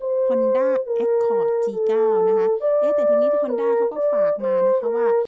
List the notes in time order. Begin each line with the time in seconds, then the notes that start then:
0.00 C5
0.86 A#4
1.73 A4
2.60 D5
3.48 A#4
3.95 D5
4.40 C5
4.82 A#4